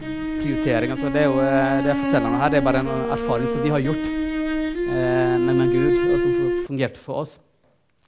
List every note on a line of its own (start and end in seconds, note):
0.00 0.95 D#4
0.95 2.85 C#4
2.85 3.80 A#3
3.84 4.74 D#4
4.74 6.65 F4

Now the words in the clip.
prioritering altså, det, er jo, det jeg forteller om her, det er bare en erfaring som vi har gjort med, med Gud, og som fungerte for oss.